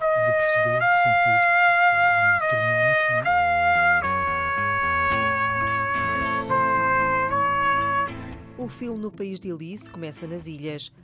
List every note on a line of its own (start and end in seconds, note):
0.00 0.80 D#5
0.80 2.40 F5
2.40 3.21 D#5
3.24 4.02 F5
4.02 6.45 C#5
6.49 7.30 C5
7.30 8.11 C#5